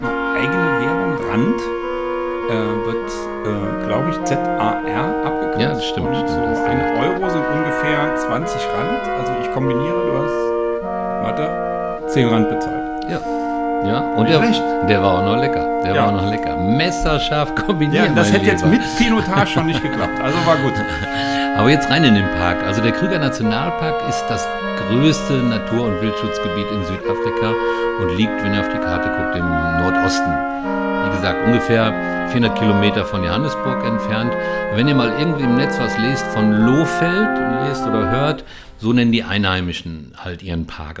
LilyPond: <<
  \new Staff \with { instrumentName = "flute" } { \time 4/4 \tempo 4 = 50 ais'4 cis''2 dis''8 f''8 | fis''4 f''4 dis''4 f''4 | d''4 dis''4 fis''4 f''4~ | f''2~ f''8 g''4.~ |
g''8 gis''4 f''4 dis''4 f''8~ | f''8 dis''2 cis''4 dis''8~ | dis''8 f''4 dis''4. cis''8 c''8~ | c''4 ais'4 gis'4 g'4 | }
  \new Staff \with { instrumentName = "oboe" } { \time 4/4 f'4 ais'2.~ | ais'4. gis'8 fis'4 b'4 | ais'1~ | ais'1~ |
ais'8 gis'2. cis''8~ | cis''4. c''4 ais'4 gis'8 | fis'8 f'4 ais'8 g'8 gis'8 ais'8 dis'8~ | dis'8 gis'8 f'8 g'4 f'4 e'8 | }
  \new Staff \with { instrumentName = "clarinet" } { \time 4/4 cis'4 f'2 dis'4~ | dis'4 d'4 dis'4 gis'8 fis'8 | f'4 ais4 dis'4 d'4~ | d'2~ d'8 dis'4.~ |
dis'4. cis'4 dis'4 ais'8~ | ais'4. gis'4 f'4 dis'8~ | dis'8 cis'2 c'8 ais8 gis8~ | gis4. g8 gis8 ais8 c'4 | }
  \new Staff \with { instrumentName = "bassoon" } { \time 4/4 ais4. b8 ais8 gis8 fis8 f8 | dis4 ais4 b4 gis4 | ais4 fis8 f8 dis4 ais4~ | ais2~ ais8 dis'4.~ |
dis'8 c'4 cis'4 c'4 ais8 | gis8 g4 gis4 ais4 c'8~ | c'8 cis'4 g8 dis8 f8 g8 gis8 | g8 f8 d8 e8 f4 c4 | }
>>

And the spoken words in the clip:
eine eigene Währung, Rand wird, äh, glaube ich, ZAR abgekürzt. Ja, das stimmt. Und stimmt, so ein recht. Euro sind ungefähr 20 Rand. Also ich kombiniere, du hast, warte, 10 Rand bezahlt. Ja. Ja, und der, der, war auch noch lecker. Der ja. war auch noch lecker. Messerscharf kombiniert. Ja, das hätte Lieber. jetzt mit Pinotage schon nicht geklappt. Also war gut. Aber jetzt rein in den Park. Also der Krüger Nationalpark ist das größte Natur- und Wildschutzgebiet in Südafrika und liegt, wenn ihr auf die Karte guckt, im Nordosten wie gesagt, ungefähr 400 Kilometer von Johannesburg entfernt. Wenn ihr mal irgendwie im Netz was lest von Lohfeld, lest oder hört, so nennen die Einheimischen halt ihren Park.